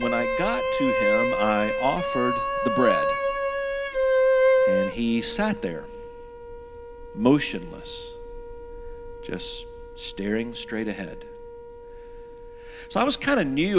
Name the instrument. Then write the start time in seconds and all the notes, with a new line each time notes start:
violin
0.00 C5
1.97 C#5
3.93 C5
4.91 A#4